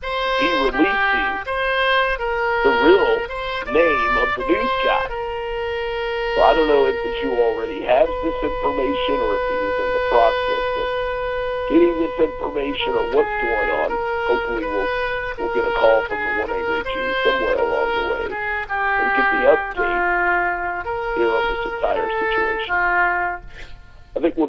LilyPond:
\new Staff \with { instrumentName = "oboe" } { \time 4/4 \tempo 4 = 82 c''4 g'4 c''4 ais'4~ | ais'8 c''8 d''4 c''4 ais'4~ | ais'2. b'4~ | b'1~ |
b'4. ais'8 gis'4 ais'4 | b'4 ais'4 gis'8 ais'8 c''4 | ais'4 gis'8 g'4. f'4~ | f'8 ais'4. a'4 f'4 | }